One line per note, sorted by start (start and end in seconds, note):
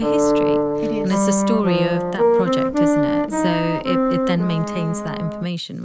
0.00 1.08 D3
1.08 1.62 G3
1.62 2.16 F3
2.16 2.44 A#3
2.44 2.71 C4
2.72 3.28 D4
3.30 3.83 D#4
3.83 4.37 C4
4.37 5.46 G#3